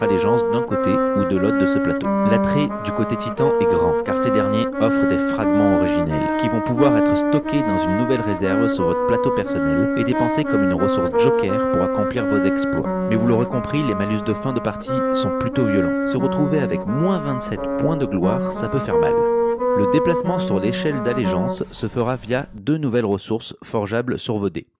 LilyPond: \new Staff \with { instrumentName = "bassoon" } { \time 4/4 \tempo 4 = 89 ais4 c'4 cis'4 g4 | gis4 ais4 c'4 cis'4 | d'4 dis'4 d'4 dis'4~ | dis'8 cis'8 b4 cis'4 dis'8 cis'8 |
c'8 ais8 c'4 cis'4 fis4 | gis2 c'4 cis'4 | fis4 gis4 cis4 fis8 gis8 | ais4 b4 fis4 gis8 fis8 | }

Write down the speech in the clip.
allégeance d'un côté ou de l'autre de ce plateau. L'attrait du côté titan est grand, car ces derniers offrent des fragments originels, qui vont pouvoir être stockés dans une nouvelle réserve sur votre plateau personnel et dépensés comme une ressource joker pour accomplir vos exploits. Mais vous l'aurez compris, les malus de fin de partie sont plutôt violents. Se retrouver avec moins 27 points de gloire, ça peut faire mal. Le déplacement sur l'échelle d'allégeance se fera via deux nouvelles ressources forgeables sur vos dés.